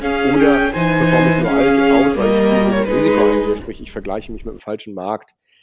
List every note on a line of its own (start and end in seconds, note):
0.00 0.71 C#4
0.00 0.74 C#4
0.00 0.72 G#4
0.00 0.37 F5
0.38 0.73 G5
0.72 1.47 E3
0.72 1.45 D#4
0.72 1.44 C5
0.72 1.43 G#5
1.43 2.16 C#4
1.43 2.14 C#4
1.43 2.19 G#4
1.43 2.14 F5
2.14 2.87 G3
2.14 2.85 A#3
2.14 2.88 A#4
2.14 2.70 D#5
2.70 2.84 C#5
2.84 3.59 G#3
2.84 3.58 D#4
2.84 3.59 G#4
2.84 3.55 B4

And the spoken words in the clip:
Oder performe ich nur out, weil ich viel größeres Risiko eingehe, sprich ich vergleiche mich mit dem falschen Markt.